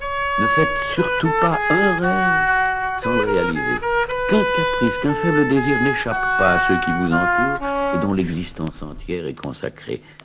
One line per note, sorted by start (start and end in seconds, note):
0.00 0.96 C#5
0.96 1.22 B4
1.24 1.49 A4
1.51 2.01 G#4
2.01 3.02 F#4
3.02 3.26 B4
3.26 3.51 A#4
3.54 3.80 G#4
3.81 4.06 A#4
4.08 5.07 B4
5.07 5.54 A4
5.54 6.05 G#4
6.09 7.10 F#4
7.10 7.59 F4
7.59 8.09 C#4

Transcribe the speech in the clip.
Ne faites surtout pas un rêve sans le réaliser. Qu'un caprice, qu'un faible désir n'échappe pas à ceux qui vous entourent et dont l'existence entière est consacrée